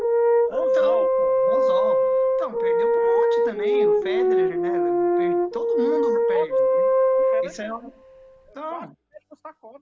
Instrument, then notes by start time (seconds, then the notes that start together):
horn
0.00 A#4
0.52 C5
2.52 A#4
3.53 G#4
4.01 F#4
4.51 F4
5.51 A#4
6.49 C5